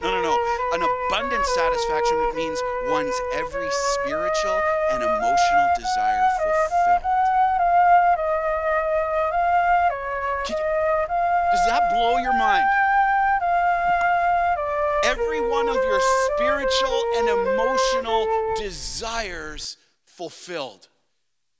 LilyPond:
\new Staff \with { instrumentName = "flute" } { \time 4/4 \tempo 4 = 103 ais'4 b'4 cis''8 b'8 ais'4 | b'2 cis''4 dis''4~ | dis''4 f''4 fis''4 dis''8 f''8 | fis''4 f''4 dis''2 |
f''4 cis''4 dis''4 f''4~ | f''4 g''2 f''4~ | f''4 d''4 ais'4 c''4 | d''8 c''8 ais'4 c''4 a'4 | }